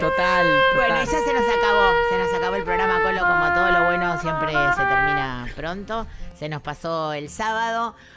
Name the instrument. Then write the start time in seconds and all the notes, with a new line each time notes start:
oboe
0.00 C5
1.06 A#4
2.66 A4
3.19 F4
4.23 D#4
4.53 F4
4.76 G4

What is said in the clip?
Total, total. Bueno, y ya se nos acabó, se nos acabó el programa Colo, como todo lo bueno siempre se termina pronto, se nos pasó el sábado,